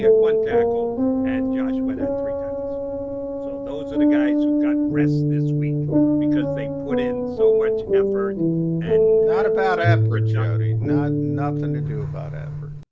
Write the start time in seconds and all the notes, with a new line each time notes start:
0.00 A3
0.50 A#3
0.96 C4
1.99 C#4
3.93 D4
4.89 D3
5.91 D4
6.40 C#4
6.89 B3
7.36 A3
7.88 G3
8.36 E3
8.86 A3
9.83 A2
10.82 D3